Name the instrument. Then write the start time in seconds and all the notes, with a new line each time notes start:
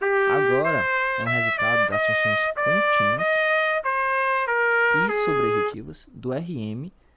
trumpet
0.01 G4
0.64 C5
1.26 E5
1.58 D5
1.91 D#5
2.56 D5
3.18 D#5
3.84 C5
4.47 A#4
5.08 G#4